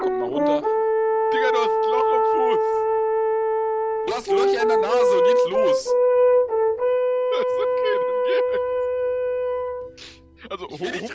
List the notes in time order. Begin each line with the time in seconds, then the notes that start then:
0.00 F#4
0.34 D4
0.62 A4
4.26 G4
4.58 A4
4.88 B4
5.51 C5
5.85 B4
6.49 A4
6.78 B4